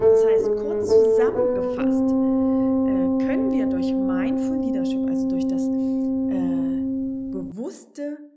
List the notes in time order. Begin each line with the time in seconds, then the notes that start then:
0.00 A3
0.42 G#3
0.87 A3
1.34 B3
1.77 C4